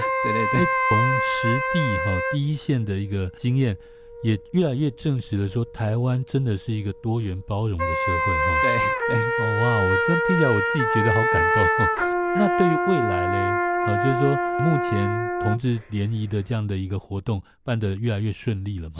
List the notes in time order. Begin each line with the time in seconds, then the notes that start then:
0.00 C5
2.39 A#4
7.78 C5
9.00 A#4
10.78 A4
12.00 F4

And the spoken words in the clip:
对对 对。从实地哈第一线的一个经验，也越来越证实了说，台湾真的是一个多元包容的社会哈。对对。哦哇，我这样听起来我自己觉得好感动。那对于未来嘞？哦，就是说，目前同志联谊的这样的一个活动办得越来越顺利了嘛？